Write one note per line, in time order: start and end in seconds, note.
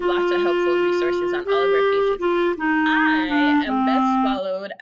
0.00 1.45 F4
1.45 2.18 G4
2.19 2.55 F4
2.57 3.27 D#4
3.27 3.64 D4
3.65 4.38 C4